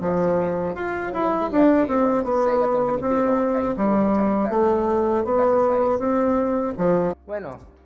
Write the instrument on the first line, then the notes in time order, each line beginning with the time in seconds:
bassoon
0.00 F3
0.74 F4
1.12 E4
1.51 D4
1.87 C4
2.23 B3
3.00 C4
3.76 G3
4.49 A3
5.24 B3
5.98 C4
6.77 F3